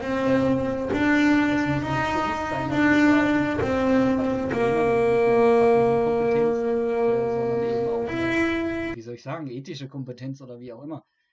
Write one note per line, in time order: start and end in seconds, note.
0.00 0.90 C4
0.92 1.82 D4
1.82 2.70 D#4
2.70 3.59 D4
3.61 4.50 C4
4.51 8.07 A#3
8.07 8.94 E4